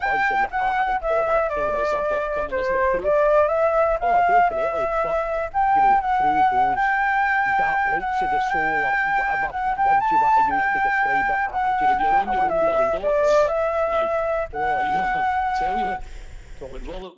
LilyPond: \new Staff \with { instrumentName = "flute" } { \time 4/4 \tempo 4 = 120 g''4 fis''4 e''4 d''4~ | d''4 c''4 d''4 e''4 | f''4 e''2 g''4 | fis''4. g''2~ g''8 |
fis''4 g''2 fis''8 g''8 | a''4 g''2 fis''4 | g''8 fis''8 e''4 d''4 e''4~ | e''4 fis''2. | }